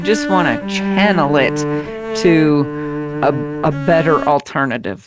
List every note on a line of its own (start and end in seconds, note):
0.01 0.61 D4
0.61 1.23 G3
1.25 1.84 D3
1.84 2.46 A3
2.49 3.71 D3
3.71 4.32 C#4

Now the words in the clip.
just want to channel it to a, a better alternative,